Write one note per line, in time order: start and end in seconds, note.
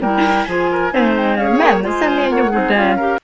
0.00 0.45 G3
0.00 0.48 E4
0.00 0.47 A#4
0.00 0.45 G5
0.45 0.92 F3
0.45 0.91 F4
0.45 0.70 G#4
0.45 1.13 G#5
0.71 0.93 A#4
0.91 1.36 C4
0.91 1.37 D#4
0.91 1.38 C5
1.16 1.36 G5
1.36 1.59 C#4
1.36 1.81 G#4
1.36 1.83 C#5
1.36 1.57 F5
1.57 1.84 A#3
1.57 1.80 G5
1.81 2.29 G#3
1.81 2.49 F4
1.81 2.30 C5
1.81 2.29 G#5
2.29 2.52 A#3
2.29 2.51 C#5
2.29 2.75 F#5
2.50 2.75 C4
2.50 2.72 D#4
2.50 2.96 G#4
2.73 3.18 C#4
2.73 2.96 F4
2.73 3.18 F5
2.96 3.18 G4
2.96 3.18 A#4